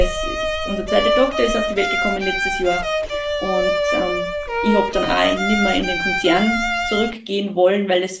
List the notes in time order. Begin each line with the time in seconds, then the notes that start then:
0.00 D#5
0.87 D5
1.31 D#5
1.75 F5
2.20 G5
2.65 F5
2.82 D#5
3.09 D5
4.47 A#4
4.93 D#5
5.36 F5
5.82 G5
6.24 F5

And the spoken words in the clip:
Es, unsere zweite Tochter ist auf die Welt gekommen letztes Jahr. Und ähm, ich habe dann auch nicht mehr in den Konzern zurückgehen wollen, weil es